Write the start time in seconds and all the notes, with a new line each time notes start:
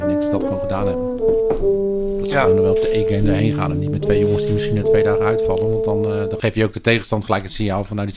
0.00 D4
0.41 C#4
0.79 B3
1.19 A3
1.60 G3
2.40 A3
3.20 D3
4.01 G#3
4.82 A3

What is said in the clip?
En ze dat gewoon gedaan hebben. Dat ze Ja. gewoon wel op de E-game daarheen gaan. En niet met twee jongens die misschien na twee dagen uitvallen. Want dan, eh, dan geef je ook de tegenstand gelijk het signaal van nou die